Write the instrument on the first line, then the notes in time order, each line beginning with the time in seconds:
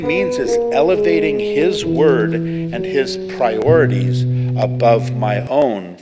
tuba
0.02 B3
0.46 A#3
0.91 G#3
1.82 E3
2.72 F#3
3.66 B2